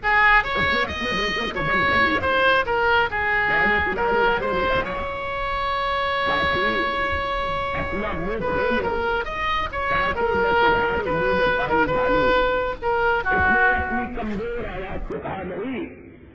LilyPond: \new Staff \with { instrumentName = "oboe" } { \time 4/4 \tempo 4 = 136 gis'4 cis''4 dis''4. cis''8~ | cis''4 c''4 ais'4 gis'4~ | gis'4 ais'4 c''4 cis''4~ | cis''1~ |
cis''2. b'4 | ais'4 dis''4 cis''4 ais'4~ | ais'4 b'4. ais'8 b'4~ | b'4 ais'4 fis'2 | }